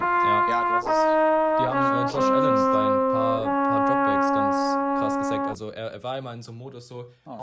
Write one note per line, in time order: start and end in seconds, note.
0.00 0.84 F4
0.87 1.70 D#4
1.70 2.13 C#4
2.16 3.42 C4
3.42 5.55 C#4